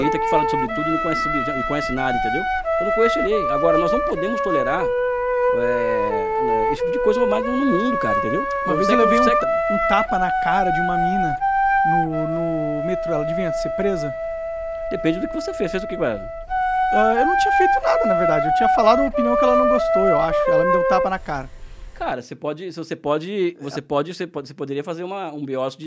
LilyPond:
\new Staff \with { instrumentName = "flute" } { \time 4/4 \tempo 4 = 91 a'4 e''2 fis''4 | e''4 d''4~ d''16 cis''4 b'8.~ | b'4~ b'16 a'4 b'4 cis''8.~ | cis''4~ cis''16 d''4 e''4 fis''8.~ |
fis''4~ fis''16 g''4 e''4.~ e''16~ | e''1~ | e''4 fis''4 g''4 e''4 | fis''8 e''8 d''4 e''8. d''16 c''4 | }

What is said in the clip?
direita que fala sobre tudo e não conhece, sobre, e conhece nada, entendeu? Então não conhece lei. Agora, nós não podemos tolerar é, esse tipo de coisa mais no, mundo, cara, entendeu? Uma O vez eu século- levei um, século- um tapa na cara de uma mina no, no metrô. Ela devia ser presa? Depende do que você fez. Fez o que com ela? Ah, eu não tinha feito nada, na verdade. Eu tinha falado uma opinião que ela não gostou, eu acho. Ela me deu um tapa na cara. Cara, você pode, você pode, você pode, você pode, você poderia fazer uma, um biópsia